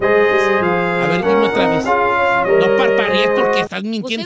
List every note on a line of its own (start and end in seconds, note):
0.00 0.30 G#3
0.00 1.23 G#4
0.00 1.23 C5
0.00 0.62 D#5
0.30 0.60 G3
0.60 1.20 F3
0.60 1.22 F5
1.20 1.51 A#3
1.20 1.53 C#4
1.20 1.84 A#4
1.20 1.84 F#5
1.53 1.84 C4
1.53 1.83 D#4
1.84 2.45 C#4
1.84 2.48 F4
1.84 2.15 G#4
1.84 2.44 F5
2.16 3.07 C#5
2.44 3.07 G3
2.44 3.04 A#4
2.44 3.66 D#5
3.04 3.67 G#3
3.04 3.34 G#4
3.04 3.67 C5
3.36 3.66 F#4